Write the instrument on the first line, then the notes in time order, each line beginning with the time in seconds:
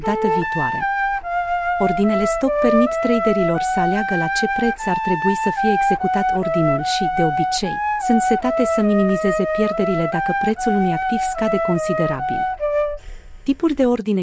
flute
0.02 A4
0.41 A5
0.80 G5
1.22 F5
2.02 E5
2.45 D5
2.86 E5
3.54 F#5
3.94 G5
4.78 A5
5.56 G5
5.98 F#5
6.41 E5
6.78 F#5
7.63 G#5
8.00 F#5
8.41 E5
8.82 D#5
9.72 E5
10.11 G5
10.55 F#5
11.34 E5
11.75 D#5
12.16 F#5
12.59 D5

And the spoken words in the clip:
dată viitoare. Ordinele stop permit traderilor să aleagă la ce preț ar trebui să fie executat ordinul și, de obicei, sunt setate să minimizeze pierderile dacă prețul unui activ scade considerabil. Tipuri de ordine